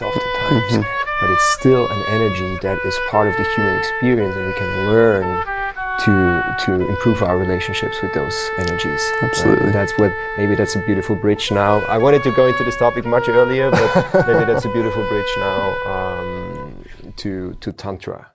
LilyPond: \new Staff \with { instrumentName = "oboe" } { \time 4/4 \tempo 4 = 115 b'4. cis''8 d''4 cis''4~ | cis''4 b'4 a'2 | b'2 a'8 g'8 fis'4~ | fis'4 b'4 a'2~ |
a'1~ | a'2 b'4 cis''4~ | cis''4 ais'4 b'4 fis'4 | b'1 | }